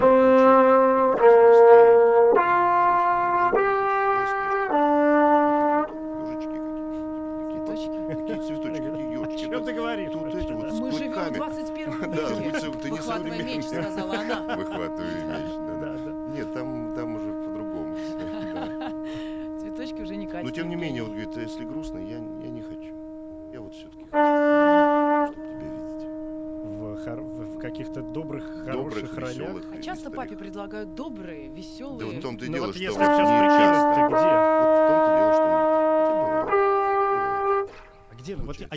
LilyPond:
\new Staff \with { instrumentName = "trombone" } { \time 4/4 \tempo 4 = 51 c'4 ais4 f'4 g'4 | d'4 dis'2.~ | dis'1~ | dis'1~ |
dis'1~ | dis'8 d'4 dis'2~ dis'8~ | dis'1 | d'4 dis'2 g'4 | }